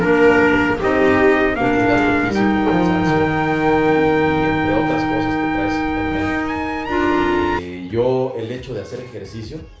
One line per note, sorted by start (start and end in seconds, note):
0.00 0.80 A#3
0.00 0.77 D4
0.00 0.76 A#4
0.00 0.78 A#4
0.78 1.54 C4
0.78 1.57 D#4
0.78 1.53 G4
0.78 1.55 D#5
1.53 1.92 A#3
1.53 2.32 D4
1.53 7.59 A#4
1.53 2.31 F5
1.94 2.28 G#3
2.28 2.66 G3
2.28 6.87 D#4
2.34 6.47 G5
2.71 3.07 F3
3.07 6.11 D#3
6.11 6.87 D#4
6.47 6.85 G#5
6.85 7.59 D4
6.85 7.59 F4
6.85 7.59 A#5